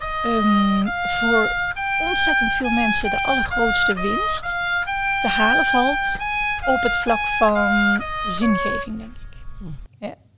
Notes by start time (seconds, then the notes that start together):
0.00 D#5
0.85 F5
1.76 G5
2.63 G#5
3.04 G5
3.50 F5
3.96 D#5
4.42 F5
4.86 G5
6.19 G#5
6.62 F5
7.06 G#5
7.54 F5
7.99 D#5
8.40 C#5